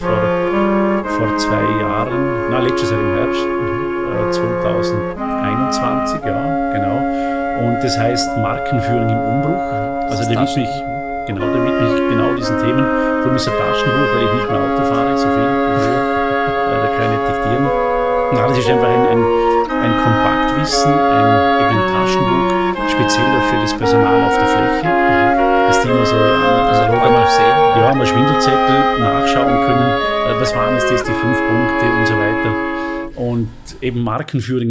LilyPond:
<<
  \new Staff \with { instrumentName = "flute" } { \time 4/4 \tempo 4 = 58 cis''4 c''4 cis''2~ | cis''4 dis''4 f''2~ | f''2. dis''8 cis''8 | dis''2 f''2~ |
f''2 fis''8 ais''8 gis''4 | f''4 ais''4 gis''4 fis''4 | f''4 dis''8 f''8 g''4 gis''8 g''8 | f''4 dis''4 cis''2 | }
  \new Staff \with { instrumentName = "oboe" } { \time 4/4 gis'1~ | gis'1~ | gis'1~ | gis'4 c''4 cis''2~ |
cis''2. dis''4 | cis''2 c''4 ais'4 | gis'8 ais'8 c''4 cis''4 dis''4~ | dis''8 cis''4 c''8 gis'2 | }
  \new Staff \with { instrumentName = "clarinet" } { \time 4/4 f'4 dis'4 f'2~ | f'4 c'4 cis'2~ | cis'2. f'4 | dis'4 gis'2.~ |
gis'2 fis'8 f'8 dis'4 | gis'4 fis'8 f'8 dis'4 cis'8 dis'8 | f'8 fis'8 gis'4 ais'4 gis'4~ | gis'4.~ gis'16 fis'16 e'2 | }
  \new Staff \with { instrumentName = "bassoon" } { \time 4/4 f8 g8 gis4 cis2 | f4 gis4 cis'2 | cis2. cis'4 | c'4 gis4 cis'2 |
cis4 b4 ais4 c'4 | cis'4 fis4 gis4 ais8 c'8 | cis'4 c'4 ais4 c'4 | cis'4 gis4 cis2 | }
>>